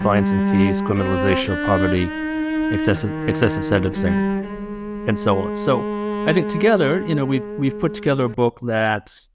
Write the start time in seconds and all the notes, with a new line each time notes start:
0.00 G3
0.96 C4
1.47 D4
1.97 D#4
2.93 D#3
3.95 G3
4.42 G#3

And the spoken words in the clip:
fines and fees, criminalization of poverty, excessive excessive sentencing. and so on. So I think together, you know, we we've put together a book that